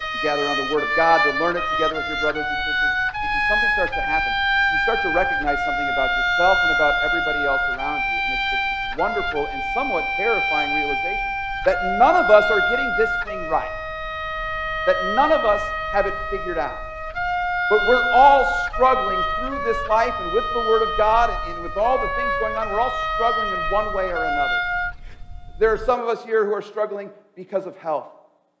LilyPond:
\new Staff \with { instrumentName = "oboe" } { \time 4/4 \tempo 4 = 77 dis''4 d''4 dis''8 f''8 fis''4 | gis''4 g''2 f''4~ | f''2 g''4. f''8 | g''2. f''4~ |
f''4 dis''2.~ | dis''2 f''2 | dis''4 cis''8 dis''2~ dis''8 | cis''4 dis''2 f''4 | }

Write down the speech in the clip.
You gather around the Word of God to learn it together with your brothers and sisters. And something starts to happen. You start to recognize something about yourself and about everybody else around you. And it's, it's this wonderful and somewhat terrifying realization that none of us are getting this thing right, that none of us have it figured out. But we're all struggling through this life and with the Word of God and, and with all the things going on, we're all struggling in one way or another. There are some of us here who are struggling because of health,